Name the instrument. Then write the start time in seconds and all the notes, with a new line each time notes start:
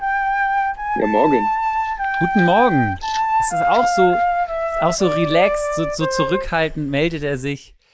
flute
0.00 G5
0.76 G#5
1.00 A5
1.97 G5
3.01 A5
3.50 F5
4.47 E5
4.98 D5
5.99 C5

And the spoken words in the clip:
Ja, morgen. Guten Morgen. Es ist auch so, auch so relaxed, so, so zurückhaltend meldet er sich.